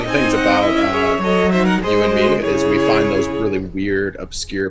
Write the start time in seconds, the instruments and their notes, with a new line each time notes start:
0.00 cello C4, viola D#4, violin D#5
0.08 violin G#5
0.33 violin F#5
0.61 cello C#4, viola E4, violin E5
0.89 viola G#4, violin C#5
1.19 cello F#3, viola A4, violin D#5
1.51 viola D#4, violin C5 E5
1.64 violin A#4 F#5
1.82 cello G#3, viola G#4, violin C5 D#5
2.12 viola F#4
2.39 cello C#3, viola E4, violin G#4 C#5